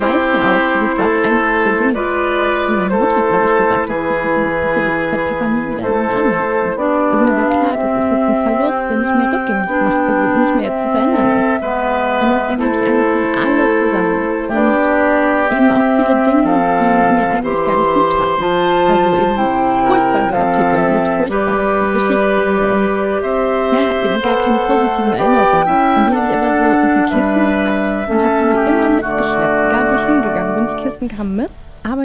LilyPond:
<<
  \new Staff \with { instrumentName = "flute" } { \time 4/4 \tempo 4 = 62 c''2 d''4 c''4 | b'2 c''4 d''8 e''16 f''16 | e''4 g''2 e''4~ | e''4 c''2 d''4 |
e''4 f''4 c'''4 a''4 | g''4 f''8 e''8 d''2 | e''4 fis''4 g''4 fis''4 | e''2 d''2 | }
  \new Staff \with { instrumentName = "oboe" } { \time 4/4 g'4 a'4 b'4 a'4 | gis'2 a'4 g'4~ | g'2.~ g'8 a'8 | b'4 a'2 g'4~ |
g'4 a'4 c''2~ | c''8 ais'8 a'4 b'2 | c''2 d''8 e''8 a'4 | b'4 a'8 g'8 fis'2 | }
  \new Staff \with { instrumentName = "clarinet" } { \time 4/4 e'2 f'4 e'4~ | e'2. d'4 | c'2 d'4 c'4 | b4 e'2 d'4 |
c'2 g'4 f'4 | e'4 c'4 g'2~ | g'4 a'4 g'8 e'8 d'4~ | d'4 cis'4 a2 | }
  \new Staff \with { instrumentName = "bassoon" } { \time 4/4 c'4 a4 gis4 a4 | e2 a4 b4 | c'2 b4 c'4 | gis4 a2 b4 |
c'4 f4 e4 f4 | c4 f4 g2 | c'4 b8 a8 b8 cis'8 d'4 | g4 a4 d2 | }
>>